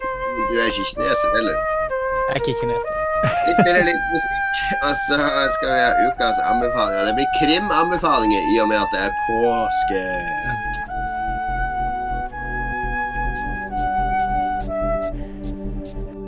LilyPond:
\new Staff \with { instrumentName = "flute" } { \time 4/4 \tempo 4 = 127 c''2 d''4 dis''4 | c''4 ais'4 dis''4 f''4 | g''2. dis''4 | f''4 fis''4 dis''8 e''8 fis''4 |
gis''4 a''2 gis''4 | fis''4 gis''2 fis''4~ | fis''2 gis''2~ | gis''4 fis''2 e''4 | }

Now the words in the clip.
Du er ikke kineser heller. jeg er ikke kineser. Vi spiller litt musikk, og så skal vi ha ukas anbefalinger. Det blir krimanbefalinger i og med at det er påske.